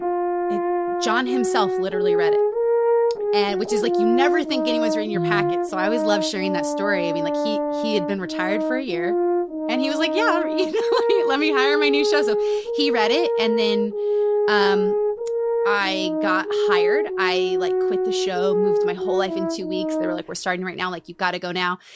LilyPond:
\new Staff \with { instrumentName = "horn" } { \time 4/4 \tempo 4 = 95 f'2 fis'4 gis'4 | ais'4 gis'8 fis'16 gis'16 f'4 dis'4 | f'4 dis'4 d'2~ | d'4 dis'4 f'4 dis'4~ |
dis'4 ais'4 gis'2 | ais'2 gis'2 | ais'4 dis'4 gis'4 fis'4~ | fis'4 gis'4 fis'8 e'8 dis'4 | }